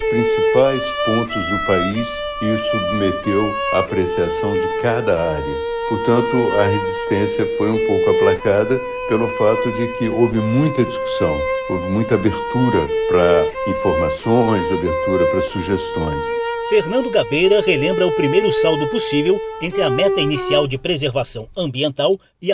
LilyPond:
\new Staff \with { instrumentName = "violin" } { \time 4/4 \tempo 4 = 93 a'4 d''4 e''4 d''4~ | d''4 cis''4 a'2 | ais'1 | a'4 b'2. |
c''2. ais'4 | a'4 c''4 ais'4 c''4 | ais'2. a'4~ | a'2~ a'8 g'4 fis'8 | }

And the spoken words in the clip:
principais pontos do país e o submeteu à apreciação de cada área. Portanto, a resistência foi um pouco aplacada pelo fato de que houve muita discussão, houve muita abertura para informações, abertura para sugestões. Fernando Gabeira relembra o primeiro saldo possível entre a meta inicial de preservação ambiental e